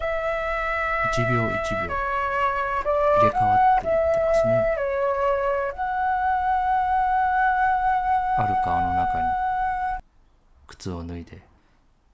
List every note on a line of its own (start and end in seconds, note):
0.00 1.88 E5
1.88 2.83 C#5
2.84 3.32 D5
3.32 3.80 F#5
3.83 4.76 E5
4.76 5.71 C#5
5.71 10.00 F#5